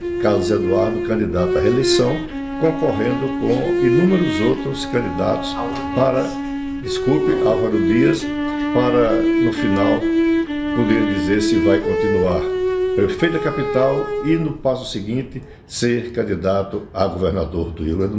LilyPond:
\new Staff \with { instrumentName = "viola" } { \time 4/4 \tempo 4 = 132 f'2. fis'4 | f'8 dis'8 cis'2. | f'4 dis'4 cis'2~ | cis'2. fis'4~ |
fis'4 e'4 d'2 | e'4 d'4 e'4 d'4~ | d'4 e'4 a'4 fis'4~ | fis'4 gis'2. | }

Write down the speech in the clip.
Carlos Eduardo, candidato à reeleição, concorrendo com inúmeros outros candidatos para, desculpe, Álvaro Dias, para no final poder dizer se vai continuar prefeito da capital e no passo seguinte ser candidato a governador do Rio Grande do